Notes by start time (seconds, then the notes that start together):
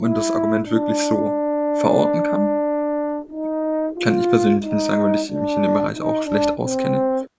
0.00 E4
0.64 D4
3.28 D#4
3.96 F4
4.61 D#4
5.27 D4
5.94 D#4
6.25 D4
6.60 C4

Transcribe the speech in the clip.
man das Argument wirklich so verorten kann. Kann ich persönlich nicht sagen, weil ich mich in dem Bereich auch schlecht auskenne.